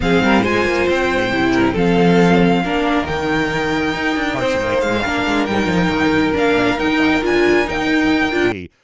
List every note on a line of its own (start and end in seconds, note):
0.00 0.22 F3
0.00 0.42 C4
0.00 0.24 G#4
0.00 0.44 F5
0.22 0.43 G3
0.22 0.41 A#4
0.41 0.65 G#3
0.41 1.30 F4
0.41 1.51 C5
0.41 0.88 G#5
0.65 0.87 A#3
0.88 1.29 C4
0.88 1.77 G5
1.29 1.72 C3
1.29 1.75 E4
1.53 1.73 A#4
1.73 2.63 F3
1.73 2.63 C4
1.73 2.60 A4
1.73 3.06 F5
2.63 3.07 A#3
2.63 3.06 D4
2.63 4.38 A#4
3.06 3.93 D#3
3.06 5.03 D#4
3.06 4.80 G5
3.93 4.15 D#4
4.15 4.37 D4
4.38 4.60 C4
4.38 5.04 C5
4.60 4.82 A#3
4.80 5.04 G#3
4.80 5.45 F5
5.04 5.26 A#3
5.04 5.49 D4
5.04 8.52 A#4
5.26 5.47 G#3
5.45 5.66 G3
5.45 6.33 D#4
5.45 6.33 G5
5.66 5.87 F3
5.90 6.33 D#3
6.33 6.78 A#3
6.33 6.77 D4
6.33 6.79 F5
6.77 7.21 D#4
6.77 7.22 D#4
6.77 7.23 G5
7.22 7.67 D4
7.22 7.64 F4
7.22 7.69 G#5
7.64 8.30 D#4
7.64 8.32 D#4
7.64 8.52 G5
8.31 8.52 D4
8.31 8.52 F4